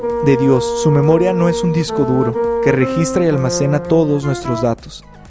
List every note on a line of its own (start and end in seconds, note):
0.00 1.86 A#3
1.87 2.33 A3
2.33 2.78 A#3
2.78 3.24 C4
3.29 4.21 F3
4.21 4.43 F4
4.43 4.66 E4